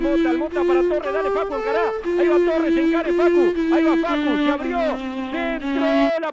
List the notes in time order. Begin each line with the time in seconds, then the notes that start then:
0.00 E4
0.51 F4
1.03 G4
1.51 A4
2.04 F4
2.53 E4
3.05 F4
3.54 E4
4.07 D4
4.57 C4
5.60 C#4